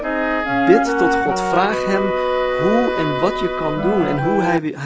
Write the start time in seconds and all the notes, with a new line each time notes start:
0.00 C4 D#4 G#4 D#5
0.45 C#4 F5
0.84 A#3 F#4 F#5
1.24 F#3 F#4 A#4
1.69 B3 B4 D#5
3.75 G3 B3 E5
3.97 F#3
4.17 E3 E4 G5